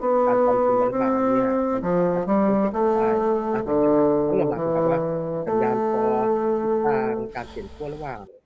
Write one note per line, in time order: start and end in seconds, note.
0.00 0.90 B3
0.90 1.81 C4
1.82 2.26 F3
2.26 2.71 G3
2.72 3.63 A3
3.65 4.55 D3
4.55 5.45 E3
5.45 7.27 A3